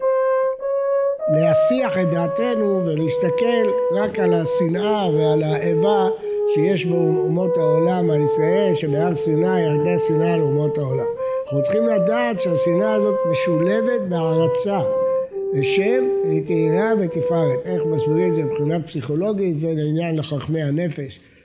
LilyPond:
\new Staff \with { instrumentName = "horn" } { \time 4/4 \tempo 4 = 102 c''4 cis''4 dis''4 cis''4~ | cis''4 b'2 a'8 b'8 | gis'8 a'8. gis'16 a'4 gis'4 fis'8~ | fis'8 b'4 a'4. gis'8 a'8~ |
a'2~ a'8 ais'8 c''8 d''8~ | d''4 c''2. | b'4 c''4 g'2 | a'4 b'4 a'2 | }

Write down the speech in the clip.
להסיח את דעתנו ולהסתכל רק על השנאה ועל האיבה שיש באומות העולם על ישראל, שבהר סיני ירדה שנאה לאומות העולם. אנחנו צריכים לדעת שהשנאה הזאת משולבת בהערצה לשם, לתהילה ותפארת. איך מסבירים את זה מבחינה פסיכולוגית? זה לעניין לחכמי הנפש.